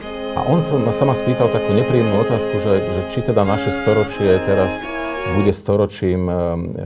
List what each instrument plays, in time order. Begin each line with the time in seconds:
0.00 cello G#3, horn C4, violin G#4 D#5
3.43 cello C#4, horn C#4, violin F5
4.10 cello C4, horn D#4, violin G#5
4.81 cello A#3, horn E4, violin C#5
5.16 horn F#4